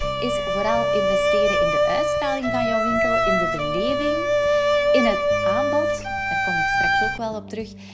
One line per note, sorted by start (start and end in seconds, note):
0.00 2.40 D5
2.42 3.58 E5
3.58 5.98 D5
6.03 7.18 G5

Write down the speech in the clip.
is vooral investeren in de uitstraling van jouw winkel, in de beleving, in het aanbod. Daar kom ik straks ook wel op terug.